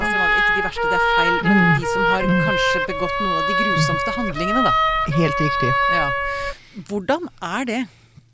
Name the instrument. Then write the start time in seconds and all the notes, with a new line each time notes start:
oboe
0.00 G#4
0.76 A#4
1.43 G#4
1.82 A#4
2.18 C5
2.88 C#5
4.34 D#5
5.10 C#5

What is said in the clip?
mest dramatiske. Ikke de verste, det er feil, men de som har kanskje begått noen av de grusomste handlingene, da. Helt riktig. Ja. Hvordan er det?